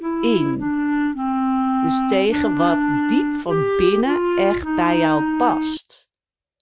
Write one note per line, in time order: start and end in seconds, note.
0.00 0.57 E4
0.57 1.14 D4
1.14 2.28 C4
2.28 3.43 D4
3.47 4.04 G4
4.05 4.61 F4
4.61 5.76 D#4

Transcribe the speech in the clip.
in. Dus tegen wat diep van binnen echt bij jou past.